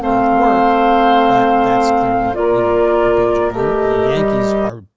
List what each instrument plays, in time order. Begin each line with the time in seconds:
0.00 bassoon A3, clarinet C4, oboe C5, flute F5
2.34 bassoon A#3, clarinet F4, oboe A#4, flute D5
3.52 bassoon A3, clarinet G4, flute D#5
4.13 bassoon G3